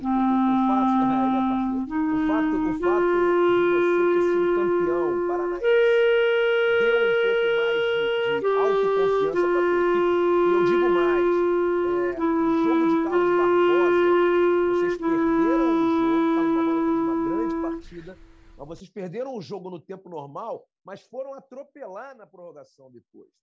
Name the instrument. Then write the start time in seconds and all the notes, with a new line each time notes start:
clarinet
0.00 C4
1.87 D#4
2.79 F4
5.60 A#4
8.41 G4
9.32 F4
12.17 E4
13.09 F4
14.99 E4